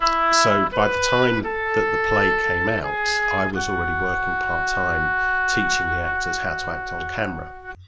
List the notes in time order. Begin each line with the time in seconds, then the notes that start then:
0.00 E4
0.72 B4
1.43 A4
2.82 G#4
3.54 F#4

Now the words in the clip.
so by the time that the play came out, I was already working part time teaching the actors how to act on camera.